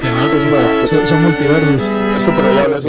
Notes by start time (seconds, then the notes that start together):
0.00 C#4 E4 A4 E5
0.88 D4 F#5
1.34 C#4
1.76 G3 B3 G#4 E5
2.22 A#4